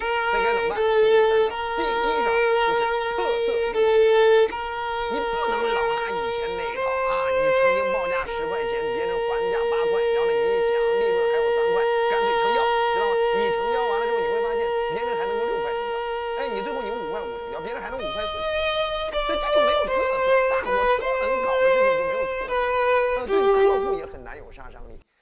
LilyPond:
\new Staff \with { instrumentName = "violin" } { \time 4/4 \tempo 4 = 80 ais'4 a'4 ais'2~ | ais'4 a'4 ais'2~ | ais'4 c''2 ais'4~ | ais'1~ |
ais'1~ | ais'1 | dis''4. d''4 c''4 b'8 | c''2 b'4 g'4 | }